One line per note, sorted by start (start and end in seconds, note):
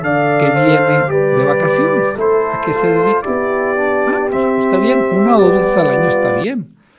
0.00 1.08 D3
0.00 1.07 A4
0.00 0.55 D5
0.00 1.10 F5
0.55 1.08 C5
1.07 2.15 G3
1.07 2.14 G4
1.07 2.14 B4
1.07 2.17 D5
2.14 3.23 A3
2.14 2.70 E4
2.14 3.21 A4
2.14 3.22 C5
2.73 3.24 F4
3.22 4.31 B3
3.22 3.76 E4
3.22 5.91 G4
3.22 4.29 D5
3.76 4.29 D4
4.29 5.36 C4
4.29 5.38 C4
4.29 5.38 E5
5.38 6.44 G3
5.38 6.44 B3
5.38 6.44 D5
5.91 6.44 F4